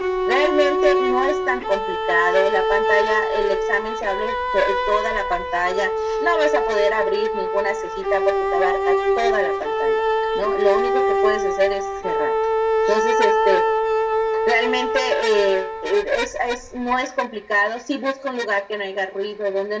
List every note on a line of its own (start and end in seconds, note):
0.00 1.60 F#4
1.63 4.03 A4
4.05 5.63 B4
5.63 8.03 A4
8.03 9.63 G4
9.63 10.43 A4
10.43 12.02 G4
12.02 16.02 A4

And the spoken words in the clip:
Realmente no es tan complicado, la pantalla, el examen se abre toda la pantalla, no vas a poder abrir ninguna cejita porque te abarca toda la pantalla, ¿no? Lo único que puedes hacer es cerrar. Entonces, este, realmente eh, es, no es complicado, si busca un lugar que no haya ruido, donde